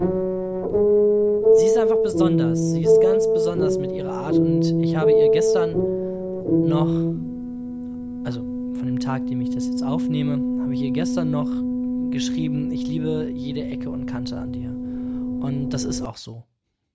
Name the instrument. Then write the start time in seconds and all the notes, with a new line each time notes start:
tuba
0.00 F#3
0.72 G#3
1.42 A3
2.13 E3
2.83 A3
3.57 F#3
4.29 E3
5.00 A3
5.74 F#3
6.47 E3
7.14 B3